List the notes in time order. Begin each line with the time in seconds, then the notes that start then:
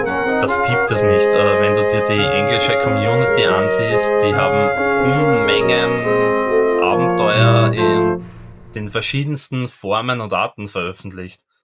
0.00 A#3 C#4 A#4 F#5
0.24 C4 D#4
0.44 C#4 F4 G#4 F5
0.69 F#4 A#4
0.87 G#3 G#4 C5 D#5
2.16 C#3 C#5 F5
2.61 C#4
2.83 C4
3.03 A#3 A#4
3.26 G#3
3.46 F#3 D#5
3.88 G#3 G#4 C5
4.31 C#3 C#5 F5
4.76 C#4 G#4
4.98 C4
5.17 A#3 A#4
5.43 G#3
5.59 F#3 D#5
6.02 G#3 C4 G#4
6.45 A3 F#4
6.66 F4
6.90 F3 A#3 C#5
7.33 A#2 G3 E4
7.76 F3 A3 F4 C5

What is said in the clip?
Das gibt es nicht. Äh, wenn du dir die englische Community ansiehst, die haben Unmengen Abenteuer in den verschiedensten Formen und Arten veröffentlicht.